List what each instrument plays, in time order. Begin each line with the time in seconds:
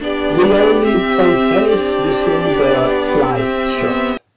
0.00 cello B3, viola D4, violin G4 D5
0.82 viola C4, cello C4, violin E5
1.66 viola D4, violin D5
2.54 cello B3
3.31 cello C4, viola C4, violin E5
3.77 viola B3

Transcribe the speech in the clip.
we only play tennis using the slice shot.